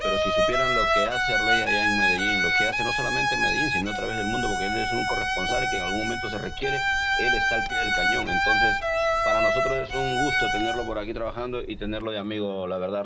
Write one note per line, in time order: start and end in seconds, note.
0.00 0.53 D#5
0.53 1.08 E5
1.11 1.66 F#5
1.66 2.18 G#5
2.18 2.72 F#5
2.72 3.82 G#5
3.85 6.61 F#5
6.62 7.69 G5
7.69 8.24 F#5
8.26 8.81 G5
8.81 9.89 E5
9.89 10.99 F#5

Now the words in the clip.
pero si supieran lo que hace Arley allá en Medellín, lo que hace no solamente en Medellín, sino a través del mundo, porque él es un corresponsal que en algún momento se requiere, él está al pie del cañón. Entonces, para nosotros es un gusto tenerlo por aquí trabajando y tenerlo de amigo, la verdad,